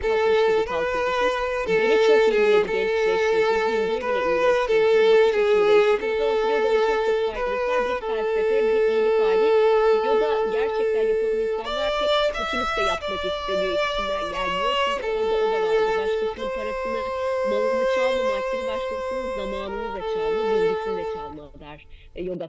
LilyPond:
\new Staff \with { instrumentName = "violin" } { \time 4/4 \tempo 4 = 90 a'4 b'4. a'4 gis'8 | a'2 b'4 a'4 | gis'4 a'2 b'4 | a'1~ |
a'4. d''4 e''4 d''8~ | d''4. cis''4 a'4.~ | a'8 c''2.~ c''8~ | c''4. ais'8 a'2 | }